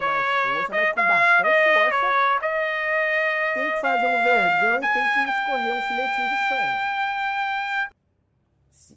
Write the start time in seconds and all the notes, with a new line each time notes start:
0.00 C#5
0.71 D#5
0.96 F5
1.43 D#5
1.91 C#5
2.41 D#5
3.83 F5
4.81 G#5
5.26 G5